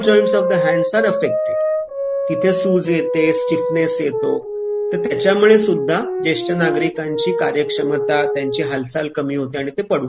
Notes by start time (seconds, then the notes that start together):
0.00 C5
0.93 C#5
1.23 D#5
1.88 C#5
2.84 B4
4.09 A4
4.42 G#4
5.99 F#4
6.30 F4
6.94 A#4
7.58 G#4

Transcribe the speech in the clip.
joints of the hands are affected तिथे सूज येते स्टिफनेस येतो. तर त्याच्यामुळे सुद्धा ज्येष्ठ नागरिकांची कार्यक्षमता त्यांची हालचाल कमी होते आणि ते पडू